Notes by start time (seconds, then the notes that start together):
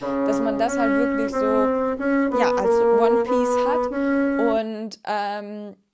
0.00 C#3
0.66 C#4
1.31 C4
1.98 C#4
2.30 B3
2.62 A#3
3.25 B3
3.90 C#4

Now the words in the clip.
dass man das halt wirklich so, ja, als One Piece hat. Und ähm,